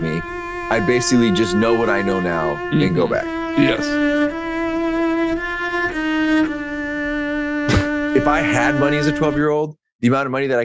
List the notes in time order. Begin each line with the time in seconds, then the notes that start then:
0.00 F4
3.20 E4
3.76 D4
4.30 E4
5.37 F4
5.92 D#4
6.46 D4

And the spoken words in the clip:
me. I basically just know what I know now and go Mhm. back. Yes. If I had money as a 12 year old, the amount of money that I